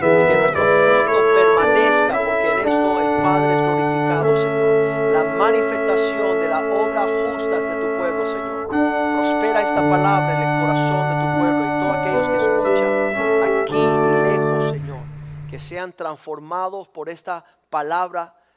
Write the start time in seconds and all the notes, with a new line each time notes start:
0.00 E3 B3 G#4 E5
0.26 F#3 A#4
0.54 G#3 E4 B4 D5
1.05 A3 A4 C#5
1.58 B3 D4 D5
1.85 G#4
2.10 C#4 E4 E5
2.16 A4
2.62 D4 F#5
3.17 D3
4.20 A3 C#4 E5
8.71 D4 F#5
9.76 D3
11.33 D4
11.86 C#4
12.09 B3 B4
12.38 A3
12.63 G3 E5
13.13 A3 C#4 A4
13.43 G4
13.69 D3 A3 F#4 D5